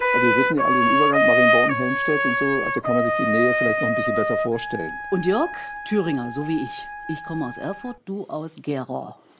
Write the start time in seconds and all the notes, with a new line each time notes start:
0.00 B4
0.57 C#5
1.12 D#5
1.68 C#5
2.84 D#5
4.50 G#5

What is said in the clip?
Also wir wissen ja alle den Übergang Marienborn, Helmstedt und so, also kann man sich die Nähe vielleicht noch ein bisschen besser vorstellen. Und Jörg, Thüringer, so wie ich. Ich komme aus Erfurt, du aus Gerau.